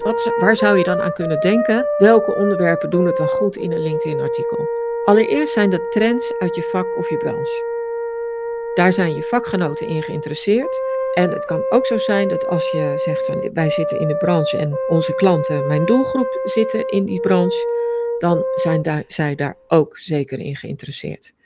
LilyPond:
\new Staff \with { instrumentName = "horn" } { \time 4/4 \tempo 4 = 102 ais'4 c''8 d''8 dis''4 d''4~ | d''4 c''4 ais'2~ | ais'1~ | ais'1~ |
ais'2 c''4 d''8 c''8~ | c''2. d''4~ | d''4 c''2.~ | c''4 ais'2 c''4 | }